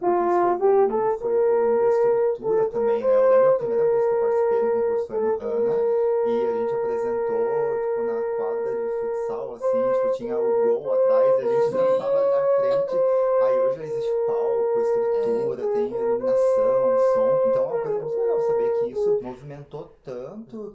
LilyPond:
\new Staff \with { instrumentName = "horn" } { \time 4/4 \tempo 4 = 100 f'4 g'8 a'8 ais'2 | a'8 ais'8 c''4 ais'2~ | ais'8 a'8 ais'2.~ | ais'1 |
c''4 ais'4 c''4 ais'8 c''8 | cis''4. c''4. ais'4~ | ais'2 gis'8 ais'8 c''4~ | c''4. ais'16 gis'16 ais'4. gis'8 | }